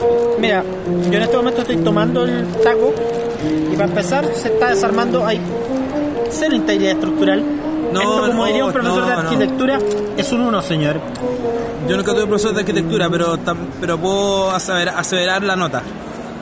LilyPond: \new Staff \with { instrumentName = "tuba" } { \time 4/4 \tempo 4 = 142 ais4 fis4 f4 ais4 | e4 f4 a4 ais4 | dis4 f4 ais8 a8 g4 | f4 ais8 c'8 d'8 ais8 dis'4~ |
dis'4 d'4 dis'8 ais8 b4 | cis'4 fis4 c'4 gis4 | cis'2~ cis'8 b8 ais4 | b8 ais8 gis8 fis8 e4 fis4 | }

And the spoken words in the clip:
Mira, yo en este momento estoy tomando el taco y para empezar se está desarmando, hay cero integridad estructural. No, Esto, como no, diría un profesor no, de arquitectura, es un uno, señor. Yo nunca tuve profesor de arquitectura, pero, pero puedo aseverar, aseverar la nota.